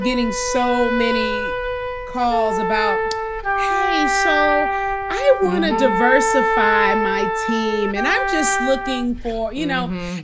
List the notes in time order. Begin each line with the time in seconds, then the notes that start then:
0.00 B4
2.30 A4
3.43 G4
5.69 A4
7.94 G4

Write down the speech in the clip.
getting so many calls about, hey, so I want to mm-hmm. diversify my team and I'm just looking for, you know, mm-hmm.